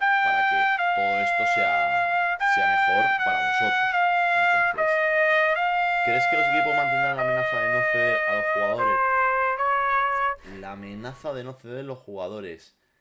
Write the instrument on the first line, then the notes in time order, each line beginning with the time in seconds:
trumpet
0.00 G5
0.78 F5
2.39 G5
3.19 F#5
3.93 F5
4.77 D#5
5.55 F5
7.17 D#5
8.78 C5
9.57 C#5